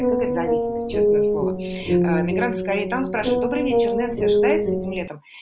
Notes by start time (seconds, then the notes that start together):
0.00 B3
0.45 A#3
0.92 G#3
1.39 F#3
1.88 F3
2.29 F#3
3.24 B3
3.70 A#3
4.18 G#3
4.64 F#3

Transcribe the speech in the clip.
Это какая-то зависимость, честное слово. Э, мигрант скорее там спрашивает. Добрый вечер. Нэнси ожидается этим летом?